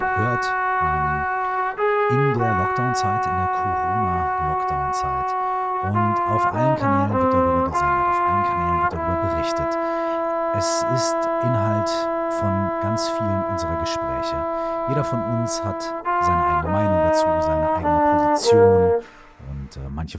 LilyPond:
\new Staff \with { instrumentName = "trombone" } { \time 4/4 \tempo 4 = 101 fis'2. gis'4 | fis'1~ | fis'2 f'4 dis'8 cis'8 | c'4 f'2 e'4~ |
e'1~ | e'1~ | e'2. f'4 | dis'2 d'4 ais4 | }